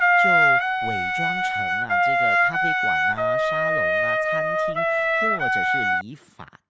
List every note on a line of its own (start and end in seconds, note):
0.00 0.60 F5
0.60 1.86 F#5
1.89 2.52 F5
2.53 3.16 F#5
3.17 4.75 D#5
4.75 5.38 E5
5.39 6.01 F#5